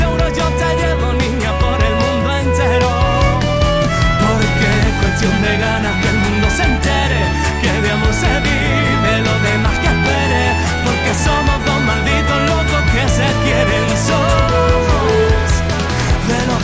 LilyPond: \new Staff \with { instrumentName = "violin" } { \time 4/4 \tempo 4 = 124 b'2. cis''4~ | cis''4 b'4 cis''4 d''4 | e''4 fis''4 g''2 | fis''4 g''4 a''2 |
fis''2 e''4 fis''4 | g''4 a''4 fis''8 g''8 a''4 | fis''4 e''4 fis''4 d''4~ | d''4 cis''4 b'4 a'4 | }